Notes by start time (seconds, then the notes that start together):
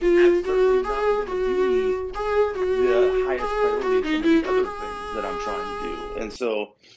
0.01 F4
0.44 F#4
0.84 G#4
1.26 F#4
2.14 G#4
2.54 F#4
3.38 G#4
3.81 F#4
4.03 D#4
4.23 E4
4.44 F#4
4.64 G#4